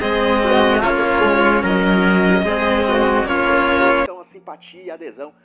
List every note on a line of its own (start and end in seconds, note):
0.00 0.83 G#3
0.00 0.82 C4
0.00 0.41 G#4
0.00 0.81 D#5
0.43 0.83 F#4
0.83 1.22 A#3
0.83 2.46 C#4
0.83 1.62 F4
0.83 1.64 C#5
1.22 1.63 G#3
1.62 2.42 F#3
1.62 2.43 A#4
1.62 3.26 D#5
2.42 3.23 G#3
2.42 3.25 C4
2.42 2.85 G#4
2.88 3.28 F#4
3.24 4.05 A#3
3.24 4.06 C#4
3.24 4.06 F4
3.24 4.06 C#5